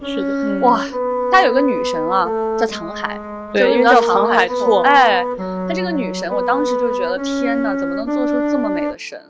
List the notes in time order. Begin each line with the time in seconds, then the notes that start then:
0.00 C#4
0.90 B3
2.23 A3
2.69 G#3
3.61 A#3
4.47 B3
5.37 F#3
6.27 B3
7.14 C#4
8.05 D4